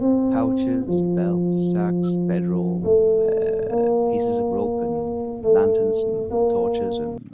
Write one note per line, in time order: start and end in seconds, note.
0.00 0.87 C4
0.87 2.83 F3
2.83 3.69 A3
3.69 5.43 A#3
5.43 6.30 A3
6.30 7.17 A#3